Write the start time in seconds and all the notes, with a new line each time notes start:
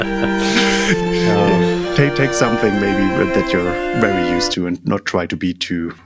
0.00 G3 E4 A#4 G5
0.86 F3 F4 A4 A5
1.82 A#3 D5 G5
2.71 C4 E4 C5
3.63 D4 F4 F5
4.09 B4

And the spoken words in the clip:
oh. Take take something maybe that you're very used to, and not try to be too